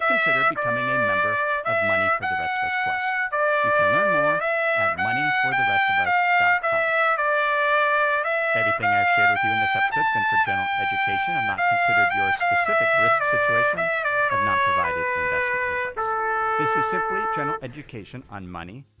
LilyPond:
\new Staff \with { instrumentName = "trumpet" } { \time 4/4 \tempo 4 = 109 e''4 d''2 e''4 | fis''2 d''2 | e''4 fis''4 g''4 f''4 | e''4 d''2 e''4 |
f''4 g''4 a''4 g''4~ | g''4 f''4 g''8 f''8 e''4 | d''4 e''8 d''8 cis''4 b'4~ | b'4 a'2. | }